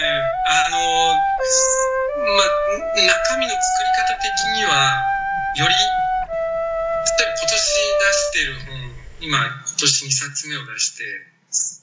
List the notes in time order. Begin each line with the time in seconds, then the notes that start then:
0.00 E5
0.32 F#5
0.70 G5
1.38 C5
2.07 D5
2.78 E5
3.46 F#5
4.17 G5
5.55 F#5
6.27 E5
7.65 D5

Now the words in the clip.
あの、まあ、中身の作り方的には、より、例えば今年出してる本、今、今年2冊目を出して、